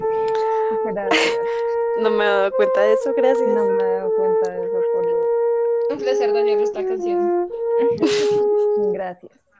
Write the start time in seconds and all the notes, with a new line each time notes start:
0.00 A4
1.02 A#4
2.50 C5
3.00 A#4
4.00 A4
4.54 A#4
5.97 G#4
6.74 F#4
6.98 F4
7.50 A#4
7.97 G#4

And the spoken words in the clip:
Gracias. No me he dado cuenta de eso, gracias. No me he dado cuenta de eso por dos. Un placer dañar esta canción. Gracias.